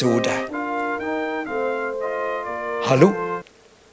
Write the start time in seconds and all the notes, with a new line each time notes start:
0.00 C4 G4 C5 D#5
0.48 D4 F4 A#4 F5
0.98 D#4 G5
1.45 A3 C4 C5 F5
2.00 F4 D#5
2.44 A#3 A#4 D5
2.93 F3 A4 C5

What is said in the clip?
hode. Hallo?